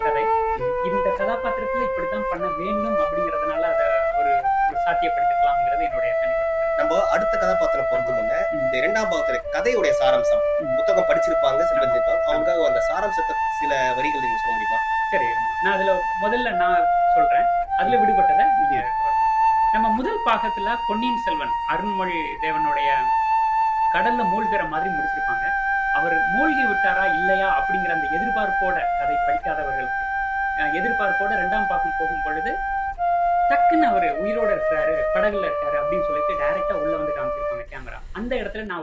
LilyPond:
\new Staff \with { instrumentName = "flute" } { \time 4/4 \tempo 4 = 51 a'8 b'8 c''4 d''4 e''8 f''16 g''16 | f''4 e''2. | d''4 e''2 a''4~ | a''2 f''4 g''4 |
a''4 ais''2 a''4~ | a''4 g''2.~ | g''8 f''8 g''2. | f''4 dis''4 d''2 | }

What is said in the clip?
கதை. இந்த கதாபாத்திரத்துல இப்படித்தான் பண்ண வேண்டும் அப்படிங்கறதுனால அதை அவர் ஒரு சாத்தியப்படுத்திக்கலாம்ங்கிறது என்னுடைய தனிப்பட்ட கருத்து. நம்ம அடுத்த கதாபாத்திரம் போறதுக்கு முன்ன. இந்த இரண்டாம் பாகத்துல கதையுடைய சாராம்சம். புத்தகம் படிச்சிருப்பாங்க சில பேர் அவங்களுக்காக அந்த சாராம்சத்தை சில வரிகள் நீங்க சொல்ல முடியுமா? சரி நான் அதுல முதல்ல நான் சொல்றேன். அதுல விடுபட்டதை நீங்க கவர் பண்ணுங்க நம்ம முதல் பாகத்துல பொன்னியின் செல்வன் அருண்மொழி தேவனுடைய கடல்ல மூழ்கிற மாதிரி முடிச்சிருப்பாங்க. அவர் மூழ்கி விட்டாரா இல்லையா அப்படிங்கிற அந்த எதிர்பார்ப்போட கதை படிக்காதவர்களுக்கு. அஹ், எதிர்பார்ப்போட ரெண்டாம் பாகம் போகும் பொழுது டக்குன்னு அவர் உயிரோட இருக்கிறாரு படகுல இருக்காரு அப்படின்னு சொல்லிட்டு டைரக்டா உள்ள வந்து காமிச்சிருப்பாங்க கேமரா அந்த இடத்துல நான்